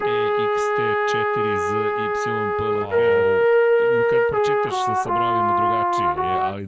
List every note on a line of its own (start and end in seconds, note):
0.00 2.88 G#4
2.90 4.32 A#4
4.32 4.68 G#4
4.70 5.06 F#4
5.08 6.16 F4
6.16 6.52 F#4